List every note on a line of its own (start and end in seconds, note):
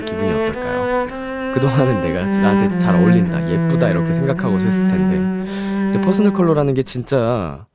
0.00 0.54 A3
0.54 1.08 B3
1.09 2.18 C4
2.21 2.70 G3
2.70 3.24 F3
3.27 4.36 E3
4.36 5.45 F#3
5.45 6.54 G3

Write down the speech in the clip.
기분이 어떨까요? 그동안은 내가 나한테 잘 어울린다, 예쁘다, 이렇게 생각하고서 했을 텐데. 근데 퍼스널 컬러라는 게 진짜